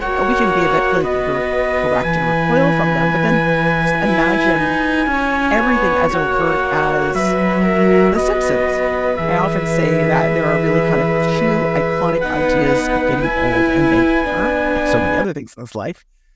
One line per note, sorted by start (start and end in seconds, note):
0.00 1.01 A#3
0.00 2.04 F#4
0.00 1.02 C#5
0.00 1.02 F#5
1.01 2.03 B3
1.01 5.08 B4
1.01 2.02 D#5
2.02 4.05 E3
2.02 6.09 E4
2.02 6.09 G#5
4.05 4.56 E4
4.57 5.06 D#4
5.06 5.57 C#4
5.06 7.14 C#5
5.58 6.09 B3
6.09 7.14 A#3
6.09 9.14 F#4
6.09 7.14 F#5
7.14 8.15 F#3
7.14 7.62 B4
7.14 8.15 E5
7.62 8.13 A#4
8.15 9.16 B3
8.15 15.25 B4
8.15 9.16 D#5
9.16 12.22 E3
9.16 12.23 G#4
9.16 12.20 E5
12.20 13.24 B3
12.20 13.21 D#4
12.20 13.21 F#5
13.21 14.23 E4
13.21 14.25 E4
13.21 15.25 G#5
14.24 15.25 B3
14.24 15.25 D4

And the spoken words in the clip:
know, we can be a bit politically correct and recoil from them. But then just imagine everything as overt as The Simpsons I mm-hmm. often say that there are really kind of two iconic ideas of getting old, and they are, like so many other things in this life,